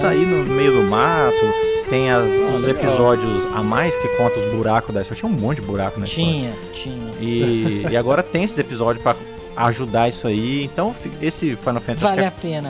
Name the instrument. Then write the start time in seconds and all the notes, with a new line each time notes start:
violin
0.00 F#4
0.46 G4
0.91 A4
1.85 G4
2.80 F#4
3.71 B4
4.59 A4